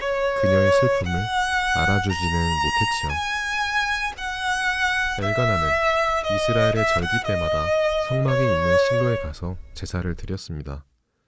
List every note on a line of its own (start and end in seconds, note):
0.00 1.03 C#5
1.05 2.09 F#5
2.09 3.09 A#5
3.09 4.12 G#5
4.17 5.21 F#5
5.21 6.23 E5
6.23 6.75 D#5
6.75 7.01 E5
7.02 7.24 F#5
7.24 8.27 D#5
8.27 9.31 C#5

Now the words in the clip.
그녀의 슬픔을 알아주지는 못했지요. 엘가나는 이스라엘의 절기 때마다 성막이 있는 실로에 가서 제사를 드렸습니다.